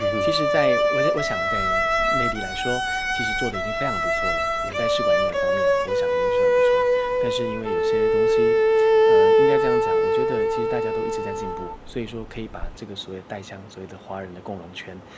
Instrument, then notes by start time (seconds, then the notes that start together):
violin
0.00 D5
1.17 E5
2.35 F#5
3.52 E5
4.73 D5
5.32 C#5
5.87 B4
7.63 A4